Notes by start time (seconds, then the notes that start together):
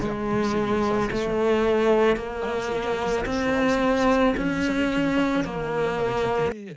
0.00 G#3
1.11 A3
2.16 A#3
3.25 C4
4.36 C#4
5.44 A#3